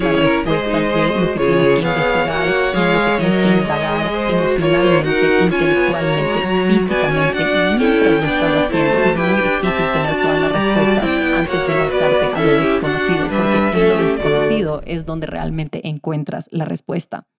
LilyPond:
<<
  \new Staff \with { instrumentName = "violin" } { \time 4/4 \tempo 4 = 131 cis''4 dis''2 cis''4 | f''4 fis''4 f''4 dis''4~ | dis''2 cis''4 fis''4 | gis''4 ais''2 gis''4 |
fis''4 g''2 a''4 | g''4 a''2 ais''8 a''8 | g''4 fis''8 e''8 d''4 e''4 | fis''4 e''2 d''4 | }
  \new Staff \with { instrumentName = "violin" } { \time 4/4 gis'8 ais'8 c''2 gis'4 | cis''1~ | cis''4 c''4 cis''8 c''8 ais'4 | cis''2. d''8 cis''8 |
d''4 a'4 d''4 c''4 | b'4 e''4 d''2~ | d''4 cis''4 b'4 a'8 g'8 | fis'4 b'4 a'8 g'8 fis'4 | }
  \new Staff \with { instrumentName = "viola" } { \time 4/4 e'4 gis'8 dis'8 gis'8 fis'8 f'4 | gis'4 fis'4 gis'4 ais'4 | gis'4. fis'8 f'4 fis'4 | f'4 fis'2.~ |
fis'4 e'4 d'4 e'8 fis'8 | g'2 fis'4 g'8 fis'8 | e'4 fis'2 e'4 | d'2 cis'4 a4 | }
  \new Staff \with { instrumentName = "cello" } { \time 4/4 cis'4 gis2 cis4 | b4 ais4 gis4 fis4 | gis2 ais4 dis'4 | cis'8 b8 ais8 gis8 fis4 b8 cis'8 |
d'4 cis'4 b4 a4 | e'8 d'8 c'4 d'4 g4 | c'8 b8 ais4 b4 cis'4 | d'4 g4 a4 d4 | }
>>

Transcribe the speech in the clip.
las respuestas de lo que tienes que investigar y en lo que tienes que indagar emocionalmente, intelectualmente, físicamente mientras lo estás haciendo. Es muy difícil tener todas las respuestas antes de lanzarte a lo desconocido, porque en lo desconocido es donde realmente encuentras la respuesta.